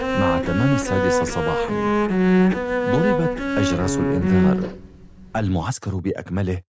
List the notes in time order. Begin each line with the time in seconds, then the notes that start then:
0.00 C4
0.46 C#4
0.85 B3
1.29 A#3
1.67 G#3
2.09 F#3
2.53 B3
3.38 C#4
3.81 C#3
4.21 F#3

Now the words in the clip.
مع تمام السادسة صباحا. ضربت أجراس الإنذار. المعسكر بأكمله